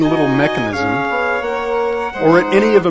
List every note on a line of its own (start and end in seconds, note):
0.00 0.72 D#4
0.00 0.70 F#4
0.00 0.71 D#5
0.00 0.72 G#5
0.70 1.08 C#4
0.70 1.41 G#4
0.70 2.12 C#5
0.70 1.42 F5
1.09 1.41 B3
1.41 2.11 A#3
1.41 2.14 A#4
1.41 2.83 F#5
2.12 2.84 G#3
2.12 2.84 D#4
2.12 2.83 C5